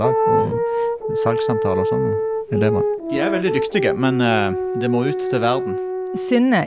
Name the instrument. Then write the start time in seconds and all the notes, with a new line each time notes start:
horn
0.01 A4
0.48 A#4
1.01 A4
2.48 G#4
2.98 E4
3.45 A4
3.72 G4
3.96 F#4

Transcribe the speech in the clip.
dag. Og mm. salgssamtaler og sånn. og elevene. De er veldig dyktige, men uh, det må ut til verden. Synne,